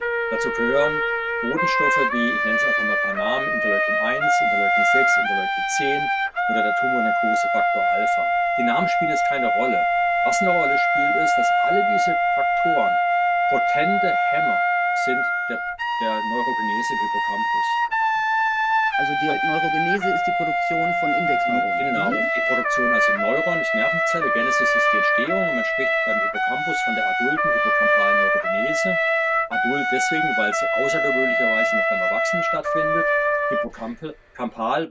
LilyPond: \new Staff \with { instrumentName = "trumpet" } { \time 4/4 \tempo 4 = 57 ais'4. c''8 d''4 dis''4 | f''4 g''4 f''2~ | f''1~ | f''2. ais''4~ |
ais''4 a''4 g''4 f''4~ | f''4 e''8 d''8 e''4 d''4 | e''4 fis''4 d''4 e''4 | fis''4 e''2 d''4 | }